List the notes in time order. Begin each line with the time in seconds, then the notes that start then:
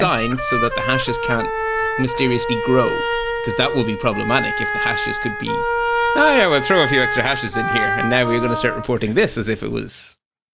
0.00 D#5
0.36 D5
0.70 C5
1.05 A#4
1.37 A4
2.06 A#4
4.11 G#4
5.46 A#4
6.49 G#4
7.52 G4
8.20 D#4